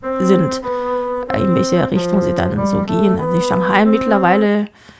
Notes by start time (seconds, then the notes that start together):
0.02 C4
0.62 B3
1.27 C4
1.94 F3
2.55 G3
2.86 A3
3.17 B3
3.84 C4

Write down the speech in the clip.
sind, in welche Richtung sie dann so gehen. Also in Shanghai mittlerweile